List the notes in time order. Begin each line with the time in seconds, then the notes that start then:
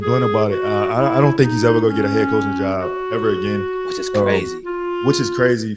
0.00 G#4
0.47 F#4
0.95 E4
1.39 D#4
1.85 C#4
2.77 F#4
4.62 F4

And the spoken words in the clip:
blunt about it. Uh, I, I don't think he's ever gonna get a head coaching job ever again, which is crazy. Um, which is crazy